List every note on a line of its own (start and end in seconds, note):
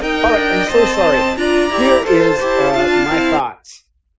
0.00 0.34 D#4
0.00 0.67 A#4
0.00 1.36 D#5
0.00 0.70 G5
0.34 0.68 D4
0.67 1.36 C4
0.67 1.35 C5
0.67 1.37 A5
1.36 1.70 D4
1.36 1.70 F4
1.36 2.05 D5
1.36 2.05 A#5
1.70 2.04 E4
1.70 2.04 G4
2.04 2.40 F4
2.04 2.38 A4
2.04 2.72 C5
2.04 3.40 A5
2.39 2.74 E4
2.39 2.73 G4
2.72 3.08 D4
2.72 3.08 F4
2.72 3.40 F5
3.09 3.40 C4
3.09 3.40 E4